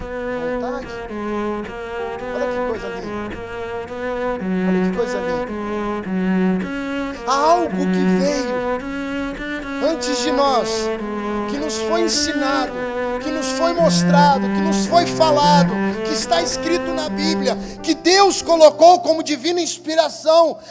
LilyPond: \new Staff \with { instrumentName = "cello" } { \time 4/4 \tempo 4 = 109 b4. ais8 gis4 ais4 | b4 ais8 gis8 ais4 b4 | fis4 b4 gis4 fis4 | cis'4 ais4 fis4 b4 |
cis'4 d'8 cis'8 b4 a4 | gis4 a4 d'4 b4 | c'4 f4 g4 c4 | f8 g8 a8 b8 c'4 g4 | }